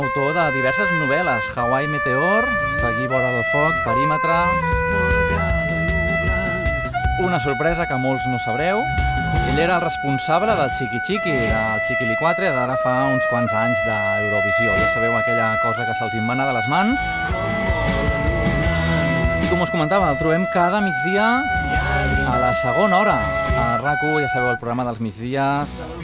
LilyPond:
\new Staff \with { instrumentName = "trumpet" } { \time 4/4 \tempo 4 = 78 c''2 d''2 | e''4 c''4 b'4 e''4~ | e''4 fis''2.~ | fis''2~ fis''8 e''4.~ |
e''8 dis''4 e''2~ e''8~ | e''8 fis''2 e''4.~ | e''2. fis''4~ | fis''4 e''2 fis''4 | }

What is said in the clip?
autor de diverses novel·les, Hawaii Meteor, Seguir vora del foc, Perímetre... Una sorpresa que molts no sabreu. Ell era el responsable del Chiqui Chiqui, del Chiquili 4, d'ara fa uns quants anys d'Eurovisió. Ja sabeu aquella cosa que se'ls invana de les mans. Com us comentava, el trobem cada migdia a la segona hora. A RAC1, ja sabeu, el programa dels migdies,